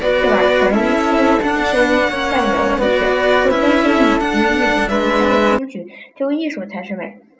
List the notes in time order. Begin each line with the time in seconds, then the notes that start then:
0.00 B3 F#4 B4 D5
0.70 C#4 E4 A4 E5
1.41 D4 F#5
1.74 B4
2.08 A#3 C#4 C#5
2.77 B3 F#4 B4 D5
3.50 C#4 E4 E5
3.85 A4
4.19 D4 F#5
4.88 G#3 B4 E5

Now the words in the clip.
就把全心身献给文学，就忠心于艺术的心才不空虚，就艺术才是美。